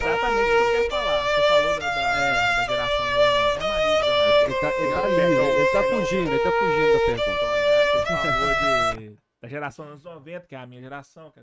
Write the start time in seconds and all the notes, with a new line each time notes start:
0.00 A#4
0.90 D5
1.80 F5
2.67 D5
3.60 D#5
4.02 D5
4.49 C5
6.24 A#4
7.17 D5
8.04 E5